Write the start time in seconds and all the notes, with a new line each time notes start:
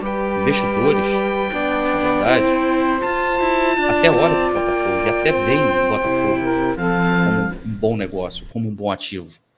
0.00 G3 G4 B4 G5
1.52 B3 D4 D5
2.25 C4 E4 C5
2.99 F4 A5
3.39 E4
3.77 D4 D5
4.15 C4
4.51 A#3 G5
5.27 C4 C5
6.01 C3 E4
6.40 A#4
6.76 F3 C4 A4 F5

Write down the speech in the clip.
Investidores, na verdade, até olham para o Botafogo e até veem o Botafogo como um bom negócio, como um bom ativo,